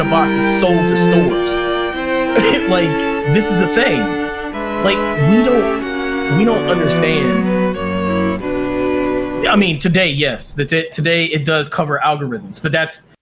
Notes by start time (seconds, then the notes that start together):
0.00 G3 E4 A#4 G5
0.63 F3 F4 A4 A5
1.28 A#3 D5 G5
1.92 C4 E4 C5
2.27 A#4
2.57 C#4 A4 A5
3.22 D4 F#5
4.52 G#3 B4 E5
5.16 A3 C#4 A4
5.51 G4
5.80 A#3 F#4 F#5
6.46 D3 B3 D5
6.76 E3
7.11 F#3 C#5
7.44 B4
7.74 F#2 A#3 C#5
8.07 E4
8.40 B2 F#3 D4 B4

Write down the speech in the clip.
a box, and sold to stores. like this is a thing. Like we don't we don't understand. I mean, today, yes, that today it does cover algorithms, but that's